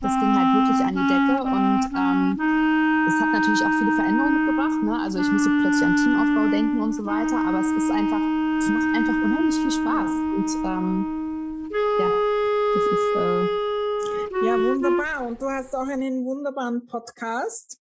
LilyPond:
\new Staff \with { instrumentName = "clarinet" } { \time 4/4 \tempo 4 = 128 c'2 cis'4 c'4 | cis'4 dis'2.~ | dis'2. d'4~ | d'2. dis'4~ |
dis'1~ | dis'1~ | dis'4 gis'2.~ | gis'2~ gis'8 fis'4 f'8 | }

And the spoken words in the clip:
Das ging halt wirklich an die Decke und ähm, es hat natürlich auch viele Veränderungen mitgebracht. Ne? Also ich musste plötzlich an Teamaufbau denken und so weiter. Aber es ist einfach, es macht einfach unheimlich viel Spaß. Ja. Und ähm, ja, das ist äh, ja, wunderbar. Und du hast auch einen wunderbaren Podcast.